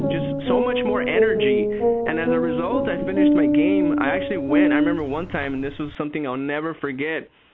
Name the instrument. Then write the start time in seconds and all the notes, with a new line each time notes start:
tuba
0.00 C#4
0.46 B3
1.13 A3
1.36 G#3
1.80 A#3
2.24 B3
2.72 C#4
3.15 D4
4.03 C#4
4.48 D4